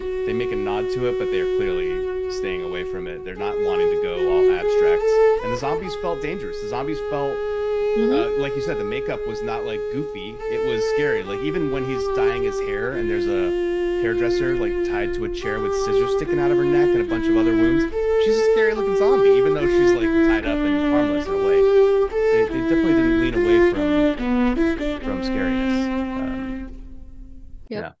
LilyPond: \new Staff \with { instrumentName = "viola" } { \time 4/4 \tempo 4 = 72 fis'1 | gis'4 fis'8 gis'8 a'8 b'16 a'16 gis'4~ | gis'1~ | gis'8 a'4 g'2 f'8~ |
f'2~ f'8 g'4 f'8~ | f'8 e'4 a'4 g'4 f'8 | e'8 d'4 g'4 a'8 e'4 | f'8 d'8 b8 e'16 d'16 c'2 | }